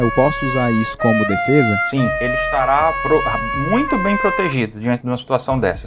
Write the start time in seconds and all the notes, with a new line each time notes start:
0.00 C#5
0.99 D#5
1.28 F5
1.96 D#5
2.59 C#5
3.87 C5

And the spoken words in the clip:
Eu posso usar isso como defesa? Sim, ele estará pro, muito bem protegido diante de uma situação dessa.